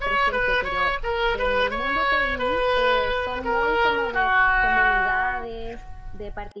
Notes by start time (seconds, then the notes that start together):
0.00 C#5
0.32 B4
0.64 C#5
1.03 A#4
1.38 B4
1.70 C#5
2.38 B4
3.44 A#4
4.13 F#4